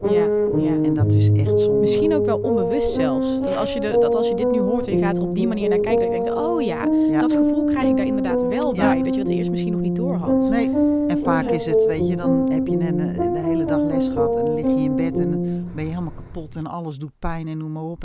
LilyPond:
\new Staff \with { instrumentName = "tuba" } { \time 4/4 \tempo 4 = 123 gis4 dis4 gis,4 gis4~ | gis4 ais4 c'4 cis'4 | ais4 b4 f4 fis8 gis8 | ais2 dis'4 d'4 |
c'4 b4 c'4 f4~ | f4 c'4 d'4 c'8 ais8 | a8 f8 c'4 f4 f'8 e'8 | d'8 c'8 ais4 c'4 f4 | }